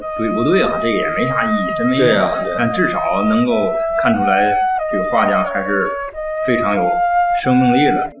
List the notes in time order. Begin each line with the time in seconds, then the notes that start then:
0.00 D#5
3.47 E5
4.13 F#5
4.78 D#5
5.44 C#5
6.13 D#5
6.75 F5
7.41 F#5